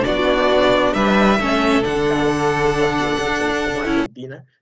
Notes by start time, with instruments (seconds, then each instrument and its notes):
0.00 viola D4, violin F#4 D5
0.06 cello B3
0.93 cello G3, violin B4 E5
1.39 cello A3, viola C#4, violin A4
1.82 cello D3, viola D4, violin F#5
3.17 cello D4
3.84 cello C#4, viola E4